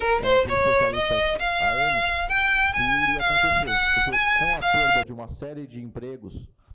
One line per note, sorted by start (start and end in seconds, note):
0.00 0.22 A#4
0.23 0.46 C5
0.48 0.92 C#5
0.92 1.38 D#5
1.39 2.29 F5
2.29 2.73 G5
2.73 3.19 G#5
3.19 3.64 F5
3.66 4.11 F#5
4.11 4.57 G#5
4.61 5.03 F5